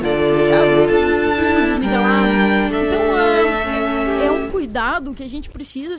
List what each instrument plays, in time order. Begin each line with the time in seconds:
0.00 cello D3, viola F4, violin A4 D5
0.88 cello D4, violin A5
1.35 viola E4
1.81 cello G3, viola D4, violin A#4 G5
2.69 cello A3, violin A4 E5
3.63 viola C#4
4.03 violin G4